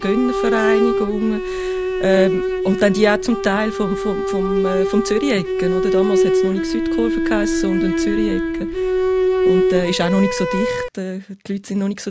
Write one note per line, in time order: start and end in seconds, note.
0.00 1.09 G4
1.09 3.27 F#4
3.29 5.44 G4
5.44 6.54 F#4
6.55 8.73 E4
8.73 9.82 F#4
9.83 10.88 B4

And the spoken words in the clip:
Gönnervereinigung. Ähm, und dann die auch zum Teil vom, vom, vom, äh, vom Zürich-Ecken, oder? Damals hat es noch nicht Südkurve geheißen, sondern Zürich-Ecken. Und, äh, ist auch noch nicht so dicht, äh, die Leute sind noch nicht so